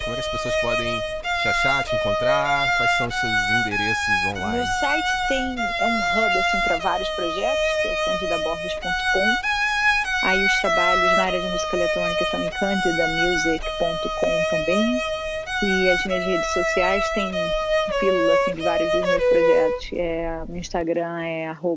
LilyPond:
\new Staff \with { instrumentName = "violin" } { \time 4/4 \tempo 4 = 97 dis''2 f''4 dis''4 | f''4 fis''4 gis''4 fis''4~ | fis''4 f''2 dis''4~ | dis''2~ dis''16 fis''4 gis''8.~ |
gis''16 fis''4 e''4 dis''4.~ dis''16~ | dis''16 fis''4.~ fis''16 dis''2~ | dis''4 fis''4 e''2 | dis''4 cis''4 dis''8. cis''16 b'4 | }